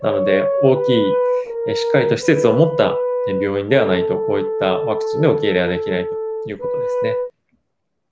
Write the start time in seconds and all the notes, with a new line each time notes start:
0.00 C#5
0.71 B4
1.46 A#4
2.19 B4
3.67 A4
6.59 B4